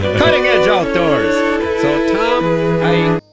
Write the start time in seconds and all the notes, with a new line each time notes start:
0.00 B3 F#4 B4 D5
0.78 C#4 E4 A4 C#5
1.20 D4
1.58 E4 B4
2.40 E3 G#4
2.80 D4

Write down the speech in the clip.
Cutting edge outdoors. So, Tom, I